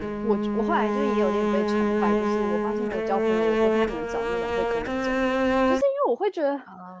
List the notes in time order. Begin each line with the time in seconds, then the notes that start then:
0.00 G#3
2.92 A3
3.88 A#3
4.86 C4